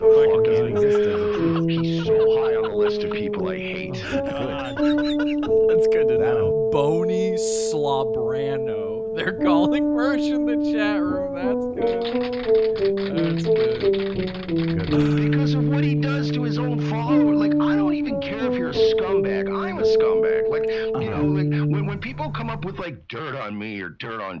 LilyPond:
\new Staff \with { instrumentName = "tuba" } { \time 4/4 \tempo 4 = 88 a4 gis4 e4 a4 | gis4 fis4 cis'4 d'4 | a1~ | a4.~ a16 d'2~ d'16~ |
d'16 cis'8 b8 ais8 b8 a8 g8 e8 a16~ | a16 g8 fis8 e8 d2~ d16~ | d4 d'4. cis'8 b8 a8 | g4 a2 d4 | }